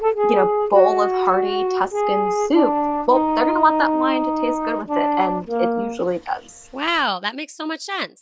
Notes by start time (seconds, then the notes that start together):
0.00 A4
0.13 G#4
0.69 F#4
1.90 G#4
2.50 D4
3.06 D#4
4.84 D4
5.43 A#3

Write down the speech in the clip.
you know, bowl of hearty Tuscan soup. Well, they're going to want that wine to taste good with it, and it usually does. Wow, that makes so much sense.